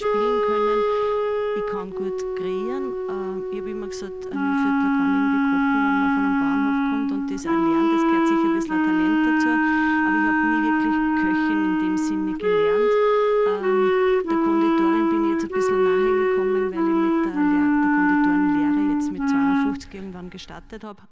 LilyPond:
\new Staff \with { instrumentName = "clarinet" } { \time 4/4 \tempo 4 = 97 gis'2. fis'4~ | fis'2. cis'4~ | cis'1 | e'2 dis'2~ |
dis'1 | gis'2 fis'4 e'4~ | e'4 fis'2 e'4 | d'2. cis'4 | }